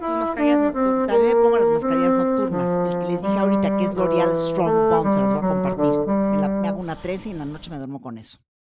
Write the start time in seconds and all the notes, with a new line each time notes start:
0.00 E4
0.37 D4
0.73 C4
1.09 A#3
1.80 C4
2.50 F3
3.21 G3
3.95 E3
4.64 A3
5.03 G3
5.41 F#3
5.75 D3
6.05 G3